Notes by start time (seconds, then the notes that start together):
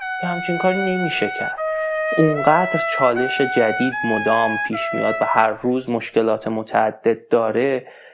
0.00 F#5
1.57 D#5
2.35 E5
3.15 F#5
3.91 G#5
4.72 E5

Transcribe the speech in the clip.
یه همچین کاری نمیشه کرد. اونقدر چالش جدید مدام پیش میاد و هر روز مشکلات متعدد داره